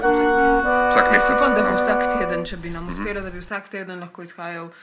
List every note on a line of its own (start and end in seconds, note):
0.00 0.62 A#3
0.00 0.32 D4
0.00 2.49 F#4
0.00 0.62 F#5
0.32 0.61 C#4
0.61 2.46 B3
0.61 2.48 B3
0.61 2.48 D5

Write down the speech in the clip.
Vsak mesec. Vsak Jaz mesec, upam, da bo no. vsak teden, če bi nam uspelo, da bi vsak teden lahko izhajal